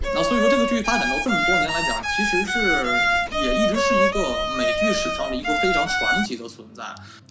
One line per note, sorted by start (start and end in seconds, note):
0.03 0.83 C#5
0.83 1.26 G#5
1.28 1.68 F5
1.68 2.00 A#5
2.03 2.45 G#5
2.46 2.84 F#5
2.84 3.26 F5
3.31 3.74 D#5
3.74 4.12 C#5
4.12 5.39 D#5
5.44 5.86 F5
5.86 6.26 F#5